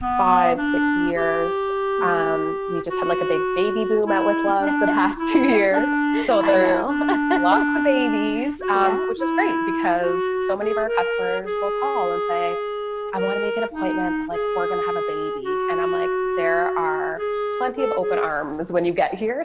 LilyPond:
\new Staff \with { instrumentName = "clarinet" } { \time 4/4 \tempo 4 = 105 b4 d'4 g'2~ | g'4 fis'2 e'4 | d'4 e'4 d'4 e'4 | d'2. fis'4 |
e'4. fis'4 gis'8 ais'4 | gis'2. ais'4 | dis'4 gis'2 fis'4~ | fis'2 gis'4 a'8 gis'8 | }